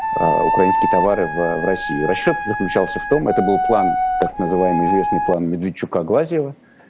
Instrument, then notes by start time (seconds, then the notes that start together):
flute
0.00 A5
1.08 G#5
3.23 F#5
4.31 G#5